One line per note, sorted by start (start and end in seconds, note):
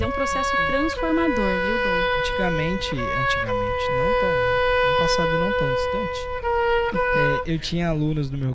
0.00 0.96 C#5
0.96 2.95 B4
2.97 3.46 C#5
3.47 6.42 B4
6.42 6.92 A#4
6.94 7.43 B4